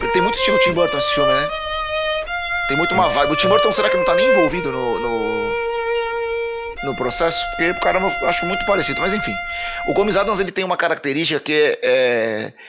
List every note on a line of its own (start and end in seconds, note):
0.00 0.35 A#4
0.36 0.73 C5
0.76 1.48 D5
1.48 2.23 D#5
2.26 3.01 F5
3.02 3.74 D5
3.74 4.49 C5
4.51 6.76 A#4
6.76 10.48 F5